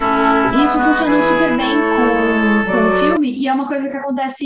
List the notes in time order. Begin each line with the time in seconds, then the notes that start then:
0.00 A3 C#4 E4 A4
0.52 G#3 B3 B4
0.78 F#4
1.05 E3 E4 G#4
1.58 A3 A4 C#5
2.12 G#3
2.64 F#3 F#4 D5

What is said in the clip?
e isso funcionou super bem com, com o filme, e é uma coisa que acontece